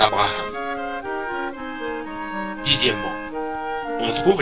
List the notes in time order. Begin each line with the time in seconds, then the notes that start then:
0.00 G#3 G#4 C5 D#5
0.51 C#4 C#5 F5
0.76 C5
1.01 D#4 G4 A#4 G5
1.26 C#4 F4
1.51 C4 D#4 C5 G#5
1.78 A#3
2.03 G#3 C#5 A#5
2.31 G3
2.55 G#3 C5 G#5
3.29 D#3 A#4 G5
3.81 A#3 D4 F5
4.12 G#4